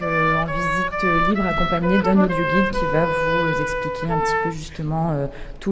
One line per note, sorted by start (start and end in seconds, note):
0.00 0.45 D5
0.46 0.91 C#5
0.91 1.34 D5
1.34 1.79 E5
1.81 2.02 B4
2.02 2.14 A4
2.14 2.25 D4
2.29 2.73 C5
2.73 4.08 B4
4.08 4.54 A4